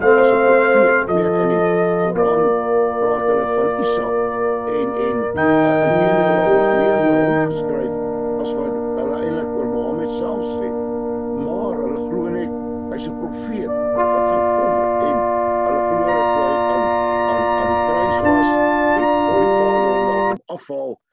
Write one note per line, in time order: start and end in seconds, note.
0.00 1.07 A3
0.00 1.08 C4
0.00 1.06 C5
0.00 1.07 F5
1.06 2.14 F3
1.06 5.35 F4
1.06 2.13 A4
1.06 2.15 D#5
2.14 5.33 A#3
2.14 13.65 A#4
2.14 5.35 D5
5.33 5.87 D#3
5.33 7.49 D#4
5.33 7.50 G5
5.89 6.42 F3
6.44 6.95 G3
6.95 7.49 D#3
7.49 18.20 A#3
7.49 13.92 D4
7.49 16.06 F5
13.65 20.35 D5
13.95 20.37 F4
16.06 18.21 A#5
18.22 19.29 D4
18.22 19.00 A5
19.00 20.33 A#5
19.30 20.37 G3